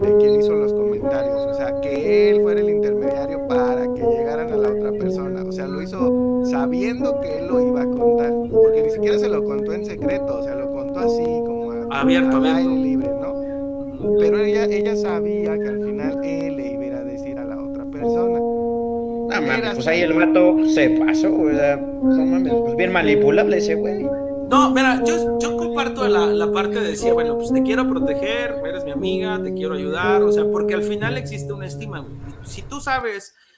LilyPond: \new Staff \with { instrumentName = "tuba" } { \time 4/4 \tempo 4 = 60 gis4 cis'4 gis4 cis'8 b8 | ais8 gis8 fis4 b4 cis'8 b8 | ais8 a8 gis4 cis'4 ais4 | c'4 cis'4 gis2 |
cis'2 ais2 | dis'4. cis'8 c'8 ais8 gis4 | cis'8 c'8 ais4 gis4 ais8 c'8 | cis'4 fis4 gis4 cis4 | }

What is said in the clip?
de quien hizo los comentarios. O sea, que él fuera el intermediario para que llegaran a la otra persona. O sea, lo hizo sabiendo que él lo iba a contar. Porque ni siquiera se lo contó en secreto. O sea, lo contó así, como a, Abierto, al abierto. aire libre, ¿no? Pero ella, ella sabía que al final él le iba a ir a decir a la otra persona. No mames, Era pues ahí el vato se pasó. O sea, no mames, pues bien manipulable ese güey. No, mira, yo, yo comparto la, la, parte de decir, bueno, pues te quiero proteger, eres mi amiga, te quiero ayudar, o sea, porque al final existe una estima, güey. Y si tú sabes